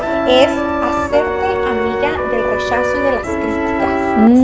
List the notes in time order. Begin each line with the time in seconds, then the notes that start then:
0.00 C#4 E4 E5 A5
0.55 D5
1.07 A#3 F#4 C#5 F#5
2.15 B3 B4 D5
3.23 C#4 E4 A4 E5
3.79 G4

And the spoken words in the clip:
es hacerte amiga del rechazo y de las críticas. Mm.